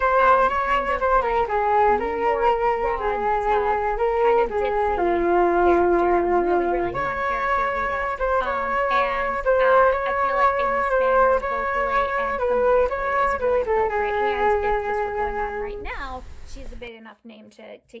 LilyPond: \new Staff \with { instrumentName = "flute" } { \time 4/4 \tempo 4 = 121 c''4 cis''4 c''8 ais'8 gis'4 | ais'2 gis'2 | ais'4 gis'4 f'2~ | f'2 cis''2~ |
cis''8 c''8 cis''2 c''4 | cis''2 c''4 cis''4~ | cis''4 b'4 cis''4 b'8 a'8 | gis'1 | }